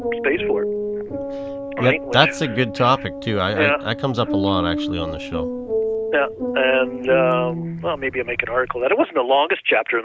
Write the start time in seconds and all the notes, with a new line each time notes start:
0.00 A#3
0.37 G#3
1.09 C#4
4.26 D4
4.97 C#4
5.31 B3
5.67 A3
6.39 B3
7.07 E3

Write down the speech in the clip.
space for it. Yeah, Right? Which- that's a good topic too. I, Yeah. I that comes up a lot actually on the show. And um, well, maybe I make an article that it wasn't the longest chapter in